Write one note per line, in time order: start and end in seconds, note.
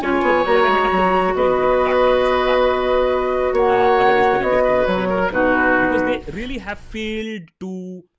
0.00 0.21 C#4
0.00 0.44 F4
0.00 1.33 C#5
0.00 0.44 G#5
0.21 0.43 B3
0.44 0.67 A#3
0.44 5.30 F#4
0.44 1.34 A#5
0.67 0.89 G#3
0.91 1.34 F#3
1.34 3.52 B3
1.34 3.53 B4
1.34 3.55 D#5
3.52 4.40 A#3
3.52 4.63 C#5
3.52 4.42 F#5
4.41 4.85 B3
4.41 4.86 D#5
4.64 5.08 B4
4.86 5.30 F#3
4.86 5.30 C#5
5.09 5.31 A#4
5.30 6.18 B2
5.30 6.18 D#4
5.30 6.22 F#4
5.30 6.19 B4